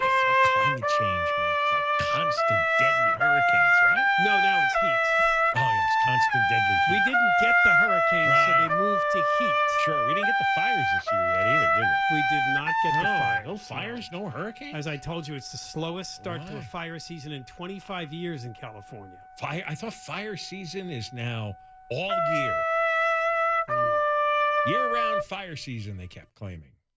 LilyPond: \new Staff \with { instrumentName = "trumpet" } { \time 4/4 \tempo 4 = 76 c''4 d''2 e''4 | f''4 g''4 e''4 a''4 | g''4 f''4 e''4 d''4~ | d''4 g''4 e''4 g''4 |
a''8 g''8 fis''2.~ | fis''1~ | fis''1 | e''2 d''2 | }